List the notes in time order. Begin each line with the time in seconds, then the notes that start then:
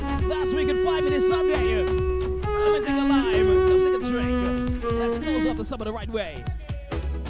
0.00 C#4
0.21 F#4
2.43 G#4
2.84 C#4
3.23 F#4
4.00 B3
4.82 A#3
5.21 D#4